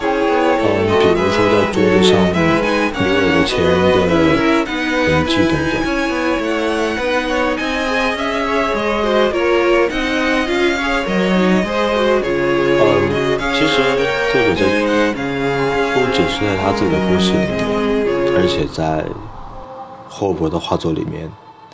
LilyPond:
<<
  \new Staff \with { instrumentName = "violin" } { \time 4/4 \tempo 4 = 103 cis''4. dis''8 e''4 cis''8 dis''8 | e''8 gis''8 fis''4 dis''4 e''4 | fis''4 gis''2 fis''4~ | fis''4 gis''4 e''4 dis''4 |
cis''4 fis''4 f''4 dis''4~ | dis''4 cis''4. dis''8 f''4 | g''4 gis''8 fis''8 f''2~ | f''4 dis''2 cis''4 | }
  \new Staff \with { instrumentName = "violin" } { \time 4/4 gis'4 a'4 b'4 a'4 | b'4 cis''4 b'4. ais'8 | b'2 cis''2 | b'8 cis''8 dis''4. cis''4 c''8 |
ais'4 dis''4. cis''4. | c''4 gis'2 cis''4~ | cis''4 c''4 gis'2 | ais'2 gis'2 | }
  \new Staff \with { instrumentName = "viola" } { \time 4/4 e'4. fis'8 gis'4 fis'4 | e'8 dis'8 cis'4 fis'4 e'4 | dis'4 e'2. | dis'4. gis'2 fis'8 |
f'4 dis'4 f'8 gis'8 ais'8 dis'8 | gis'8 fis'8 f'4. fis'8 gis'4 | ais'4 dis'4 cis'2~ | cis'2 c'4 f'4 | }
  \new Staff \with { instrumentName = "cello" } { \time 4/4 cis'8 b8 a4 gis4 fis4 | gis4 ais4 b4 cis'4 | b4 e'8 dis'8 cis'8 b8 a4 | b4 c'4 cis'4 gis4 |
ais4 c'4 cis'4 fis4 | gis4 cis2 cis'8 c'8 | ais4 gis4 cis4 cis'8 c'8 | ais8 gis8 fis4 gis4 cis4 | }
>>